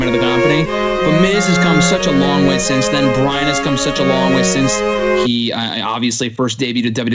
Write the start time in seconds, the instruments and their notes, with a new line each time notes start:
0.00 cello A#3, viola F4, violin A#4 C#5
0.63 cello G#3, viola F#4, violin C5 D#5
1.01 cello F#3
1.32 cello F3, viola G#4, violin C#5 F5
1.96 cello F#3, viola A#4, violin D#5
2.62 cello G#3, viola G#4, violin C5
3.29 cello C#4, violin C#5 F5
3.63 violin D#5
3.95 cello F#3, viola A#4
4.61 cello G#3, viola G#4, violin C5
4.98 viola F#4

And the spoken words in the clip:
into the company. But Miz has come such a long way since then. Bryan has come such a long way since he uh, obviously first debuted at WWE